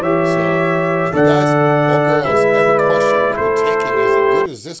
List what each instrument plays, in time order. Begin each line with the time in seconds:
0.00 tuba E3, trombone G4, horn C#5, trumpet E5
1.12 tuba D3, trombone A4, horn D5, trumpet F#5
2.24 tuba G#3, trombone E4, horn B4, trumpet E5
2.78 trumpet D5
3.36 tuba A3, horn A4, trumpet C5
3.92 horn G4